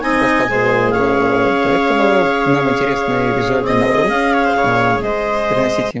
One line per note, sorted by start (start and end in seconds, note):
0.00 0.47 C4
0.00 0.45 D#4
0.00 0.49 D#5
0.00 0.91 G#5
0.47 0.92 G#3
0.47 5.91 G#4
0.47 0.93 C5
0.91 3.62 C#4
0.91 3.66 C#5
0.91 3.63 F5
3.62 4.07 C4
3.62 4.08 D#5
3.62 4.33 D#5
4.08 4.54 C#4
4.08 4.99 F5
4.33 4.44 C#5
4.44 4.55 C5
4.54 4.99 C#3
4.54 5.02 C#5
5.01 5.91 G#3
5.01 5.91 C5
5.01 5.91 D#5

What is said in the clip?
рассказывал э, до этого, нам интересны визуальные новеллы приносите.